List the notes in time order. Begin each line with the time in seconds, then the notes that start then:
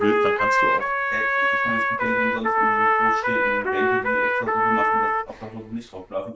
0.00 G#4
0.38 C5
0.80 C#5
1.99 B4
2.44 A4
3.22 B4
3.65 F#4
4.04 B4
4.46 A4